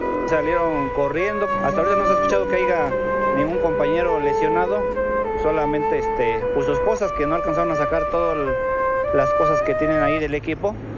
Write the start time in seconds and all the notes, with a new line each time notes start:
0.00 B4
1.17 C#5
1.73 D5
2.30 B4
2.89 C5
3.51 B4
4.08 A4
4.64 B4
4.95 C5
5.24 A4
6.39 B4
7.01 D5
8.45 C5
9.03 D5
9.61 D#5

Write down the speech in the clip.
Salieron corriendo. Hasta ahorita no se ha escuchado que haya ningún compañero lesionado solamente este, pues sus cosas que no alcanzaron a sacar todas las cosas que tienen ahí del equipo,